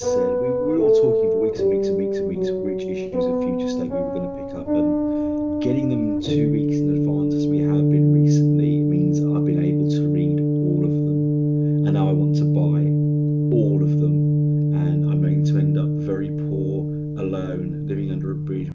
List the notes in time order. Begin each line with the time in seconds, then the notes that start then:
0.01 B3
0.78 A3
1.57 G3
2.34 F#3
3.12 B3
3.89 C#4
4.65 D4
6.27 D3